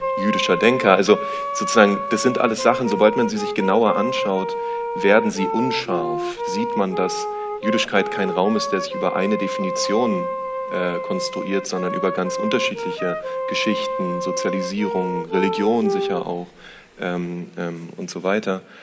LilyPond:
\new Staff \with { instrumentName = "saxophone" } { \time 4/4 \tempo 4 = 118 c''2 cis''2~ | cis''4 c''8 ais'4 gis'8 ais'8 c''8~ | c''8 ais'2 a'4 f'8~ | f'8 ais'4 gis'4. c''8 gis'8~ |
gis'8 cis''4 c''2~ c''8~ | c''2. cis''4 | c''4 ais'8 dis''8 c''2~ | c''4 ais'4 a'4 g'4 | }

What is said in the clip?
jüdischer Denker. Also sozusagen, das sind alles Sachen, sobald man sie sich genauer anschaut, werden sie unscharf. Sieht man, dass Jüdischkeit kein Raum ist, der sich über eine Definition äh, konstruiert, sondern über ganz unterschiedliche Geschichten, Sozialisierung, Religion sicher auch ähm, ähm, und so weiter.